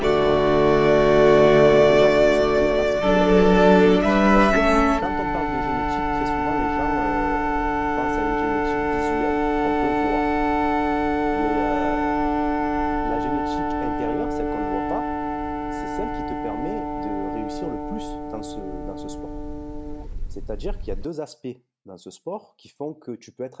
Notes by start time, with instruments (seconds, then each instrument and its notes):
0.00 cello D3, viola A3, violin F#4 D5
3.01 cello F#3, viola D4, violin A4
4.01 cello G3, violin B4 E5
4.50 cello A3, viola C#4, violin A4
5.01 cello D3, viola D4, violin F#5